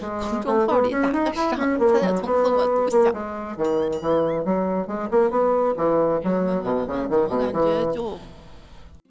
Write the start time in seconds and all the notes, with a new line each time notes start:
0.00 G#3
0.46 A3
0.68 B3
0.90 C#4
1.12 D#4
1.35 E4
1.56 C#4
1.78 A#3
2.00 F#3
2.25 B3
2.90 A#3
3.13 G#3
3.57 D#3
4.01 E3
4.44 F#3
4.86 G#3
5.10 A#3
5.30 B3
5.76 E3
6.23 F#3
6.63 B2
6.87 C#3
7.09 D#3
7.28 B2
7.52 E3